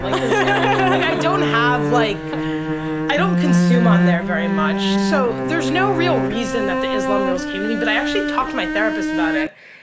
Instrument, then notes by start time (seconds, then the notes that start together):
cello
0.00 C3
1.05 D3
2.09 D#3
3.16 F3
4.18 G3
5.25 C3
6.33 C4
7.35 D4
8.43 D#4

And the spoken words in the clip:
Like, like I don't have like. I don't consume on there very much. So there's no real reason that the Islam reels came to me, but I actually talked to my therapist about it.